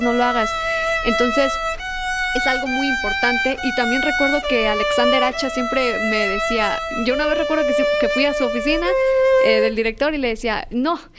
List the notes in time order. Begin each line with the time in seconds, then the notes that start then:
0.00 E5
1.79 F#5
2.65 G5
3.57 F#5
4.43 D5
5.31 E5
7.09 D5
8.84 C5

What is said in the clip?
no lo hagas. Entonces, es algo muy importante y también recuerdo que Alexander Hacha siempre me decía, yo una vez recuerdo que, que fui a su oficina eh, del director y le decía, no,